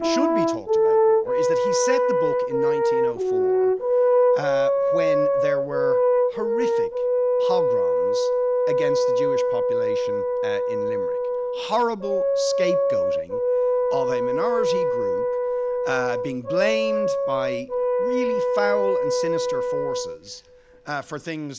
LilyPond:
\new Staff \with { instrumentName = "horn" } { \time 4/4 \tempo 4 = 95 e'4 a'4 b'2 | ais'4 fis'4 b'4 cis''4~ | cis''4 b'4 ais'4 b'4~ | b'1~ |
b'2. cis''4~ | cis''4 b'2.~ | b'2 cis''2 | b'1 | }